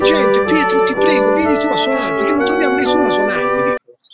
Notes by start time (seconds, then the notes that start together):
0.00 G3 G4 B4 D5
0.45 F#3 A4
0.94 G3 D4 B4
1.40 A3 A4 E5
1.90 C#4
2.15 G4
2.37 A#3 F#4 F#5
2.83 B3 D4 D5
3.31 G4 B4